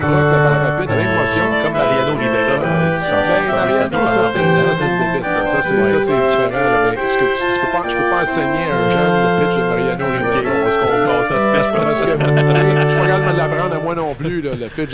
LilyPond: <<
  \new Staff \with { instrumentName = "clarinet" } { \time 4/4 \tempo 4 = 138 a'2 cis''4. d''8 | e''4 c''4 b'4 d''4 | e''4 f''4 g''4 a''4 | g''2 e''4 f''4 |
g''4 a''4 g''2 | f''2. g''4 | a''8 g''8 f''4 e''2 | d''1 | }
  \new Staff \with { instrumentName = "oboe" } { \time 4/4 fis'2 a'2 | b'4 a'4 g'2~ | g'4 c''2. | d''8 c''8 b'4 c''4 d''4 |
c''2 d''4 c''4~ | c''2. e''8 d''8 | e''4. d''4. cis''4 | a'1 | }
  \new Staff \with { instrumentName = "horn" } { \time 4/4 d'2 e'2~ | e'2. d'4 | c'4 a'4 g'4 f'8 e'8 | d'4 g'2 a'4 |
g'4 f'8 e'8 f'4 e'4 | a'2. c''8 ais'8 | a'2 b'4 a'8 g'8 | fis'1 | }
  \new Staff \with { instrumentName = "double bass" } { \time 4/4 d2 a,4 a4 | gis4 a4 e4 b4 | c'4 a4 e4 f4 | b4 g4 c'4 d'4 |
e'4 f'4 ais4 c'4 | f2. c'4 | cis'4 d'4 g4 a4 | d1 | }
>>